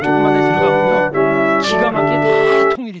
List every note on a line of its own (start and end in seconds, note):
0.00 0.55 D3
0.00 1.12 D4
0.00 0.56 F#4
0.00 1.11 F#5
0.56 0.84 G3
0.56 1.10 B4
0.84 1.11 F#3
1.10 1.67 G3
1.10 1.68 C#4
1.10 1.65 E4
1.10 1.63 E5
1.63 1.94 F#3
1.63 1.92 A3
1.63 1.94 A4
1.63 1.90 D5
1.92 2.21 D3
1.92 2.46 D4
1.92 2.08 G4
1.92 2.76 E5
2.08 2.22 F#4
2.21 2.76 A3
2.21 2.76 G4
2.46 2.74 C#4